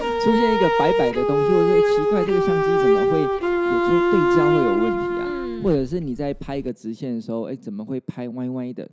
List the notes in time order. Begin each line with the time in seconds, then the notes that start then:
0.00 A#4
1.14 G#4
2.28 G4
3.40 F4